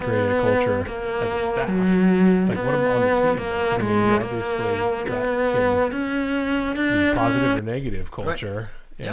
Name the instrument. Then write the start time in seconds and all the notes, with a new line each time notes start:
cello
0.00 B3
0.87 A#3
1.67 F#3
2.55 B3
3.37 A#3
3.80 G#3
4.21 A#3
5.08 B3
5.91 C#4
6.76 D4
7.16 C#4